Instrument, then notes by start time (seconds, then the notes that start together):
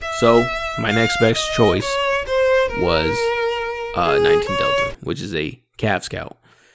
violin
0.01 E5
0.87 F5
1.33 D#5
1.80 C#5
2.26 C5
2.68 A#4
4.04 G#4
4.46 C#5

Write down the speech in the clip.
So, my next best choice was uh, 19 Delta, which is a Cav Scout.